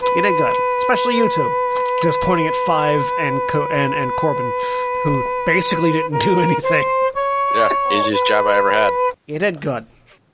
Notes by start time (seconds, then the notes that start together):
0.00 B4
6.10 A#4
6.61 C5
7.13 C#5
8.11 B4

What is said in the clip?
You did good, especially you two. Just pointing at Five and Co- and and Korbyn, who basically didn't do anything. Yeah, easiest job I ever had. You did good.